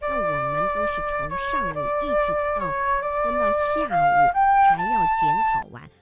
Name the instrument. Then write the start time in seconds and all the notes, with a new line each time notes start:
flute
0.01 D5
1.29 C#5
1.74 D5
2.59 C#5
3.01 D5
3.89 F5
4.33 G5
4.77 A5